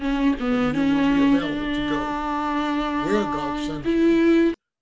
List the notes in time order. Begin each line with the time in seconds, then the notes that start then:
0.00 C#4
0.39 B3
0.74 C#4
1.40 D4
3.84 E4